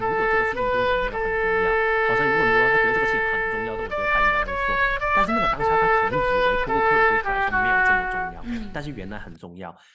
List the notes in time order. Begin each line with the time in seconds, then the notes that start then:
0.00 A4
0.55 B4
1.12 A4
3.90 D5
4.46 C#5
5.00 D5
5.27 E5
5.59 A4
6.11 B4
6.68 A4
7.23 G4
7.51 F#4